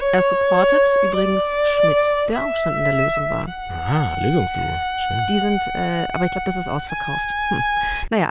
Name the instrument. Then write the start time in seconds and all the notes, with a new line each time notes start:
violin
0.00 C#5
1.13 D5
2.34 E5
3.46 F#5
6.89 G#5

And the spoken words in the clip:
er supportet übrigens Schmidt, der auch schon in der Lösung war. Aha, Lösungsduo. Schön. Die sind, äh, aber ich glaube, das ist ausverkauft. Hm. Naja,